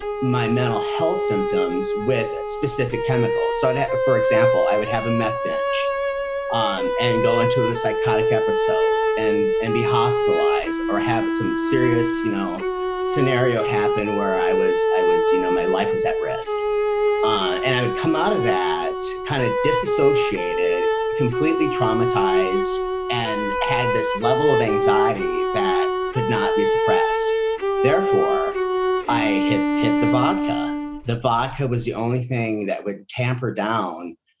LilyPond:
\new Staff \with { instrumentName = "violin" } { \time 4/4 \tempo 4 = 62 gis'2. ais'4 | c''4 cis''2 b'4 | a'2 gis'4 e'4~ | e'4 fis'4 gis'8 a'4.~ |
a'4 gis'4 fis'2 | b'8 gis'8 a'4 fis'2 | b'4 a'8 g'8 fis'4 a'4~ | a'8 g'4 fis'8 d'2 | }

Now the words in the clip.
my mental health symptoms with specific chemicals so I'd have, for example i would have a meth binge um, and go into a psychotic episode and and be hospitalized or have some serious you know scenario happen where i was i was you know my life was at risk uh, and I would come out of that kind of disassociated, completely traumatized, and had this level of anxiety that could not be suppressed. Therefore, I hit hit the vodka. The vodka was the only thing that would tamper down